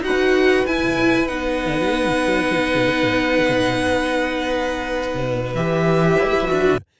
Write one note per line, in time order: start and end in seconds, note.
0.00 0.63 D#4
0.00 0.66 F#4
0.00 6.78 B4
0.00 0.66 F#5
0.66 1.28 E4
0.66 1.30 E4
0.66 1.27 G#5
1.27 5.54 B3
1.27 5.54 D#4
1.27 5.54 F#5
5.54 6.17 E3
5.54 6.46 G4
5.54 6.78 E5
6.17 6.49 E4
6.46 6.78 D4
6.46 6.77 F#4